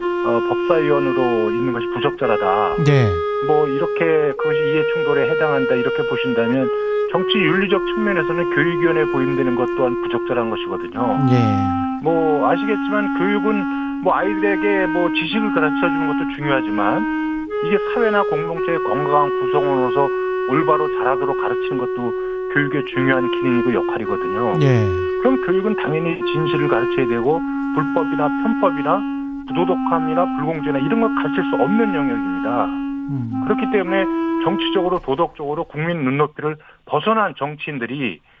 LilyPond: \new Staff \with { instrumentName = "clarinet" } { \time 4/4 \tempo 4 = 55 f'2 gis'2 | ais'2 gis'8 fis'8 f'4~ | f'2 c'4 cis'4~ | cis'4 dis'4 cis'4 dis'4 |
gis'4 fis'2.~ | fis'4 f'4 fis'2 | f'4 cis'2 c'4 | cis'2~ cis'8 c'8 e'4 | }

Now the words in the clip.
어, 법사위원으로 있는 것이 부적절하다. 예. 뭐 이렇게 그것이 이해 충돌에 해당한다 이렇게 보신다면 정치 윤리적 측면에서는 교육위원회 보임되는 것 또한 부적절한 것이거든요. 예. 뭐 아시겠지만 교육은 뭐 아이들에게 뭐 지식을 가르쳐 주는 것도 중요하지만 이게 사회나 공동체의 건강한 구성원으로서 올바로 자라도록 가르치는 것도 교육의 중요한 기능이고 역할이거든요. 예. 그럼 교육은 당연히 진실을 가르쳐야 되고 불법이나 편법이나 부도덕함이나 불공정이나 이런 걸 가르칠 수 없는 영역입니다. 음. 그렇기 때문에 정치적으로 도덕적으로 국민 눈높이를 벗어난 정치인들이